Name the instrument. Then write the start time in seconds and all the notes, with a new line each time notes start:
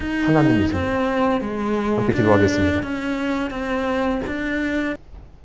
cello
0.00 D#4
0.73 C4
1.41 G#3
2.13 D4
2.82 C#4
3.50 C4
4.26 D4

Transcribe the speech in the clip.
하나님이십니다. 함께 기도하겠습니다.